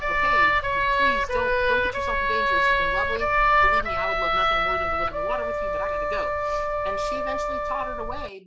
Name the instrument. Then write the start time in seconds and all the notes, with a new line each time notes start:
oboe
0.00 D5
0.62 C#5
1.29 B4
1.93 C#5
3.19 D5
3.84 E5
5.11 D5